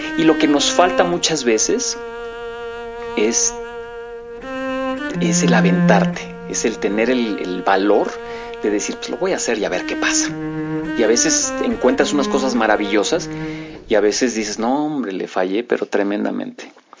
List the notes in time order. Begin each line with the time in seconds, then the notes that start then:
0.00 D#4
0.57 C4
1.13 A#3
4.42 C4
4.98 D4
5.14 F3
6.14 A#3
9.72 D#4
10.28 D#3
10.85 D#4
11.13 D4
11.41 C4
11.73 A#3
11.98 G#3
12.56 A#3
13.15 D#3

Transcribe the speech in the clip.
y lo que nos falta muchas veces es, es el aventarte, es el tener el, el valor de decir, pues lo voy a hacer y a ver qué pasa y a veces encuentras unas cosas maravillosas y a veces dices, no, hombre, le fallé, pero tremendamente.